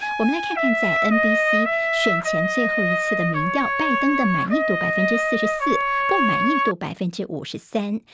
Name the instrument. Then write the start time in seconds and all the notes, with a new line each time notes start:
trumpet
0.00 G#5
0.56 E5
1.10 D#5
1.65 E5
2.24 D#5
3.34 C#5
4.49 D#5
5.59 C#5